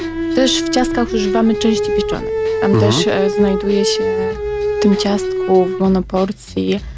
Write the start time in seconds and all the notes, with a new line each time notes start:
0.00 E4
1.07 F#4
1.44 G#4
2.19 A4
2.93 G#4
3.62 A4
4.33 G#4
5.07 F#4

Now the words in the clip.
też w ciastkach używamy części pieczonych. Tam Mhm. też e, znajduje się w tym ciastku, w monoporcji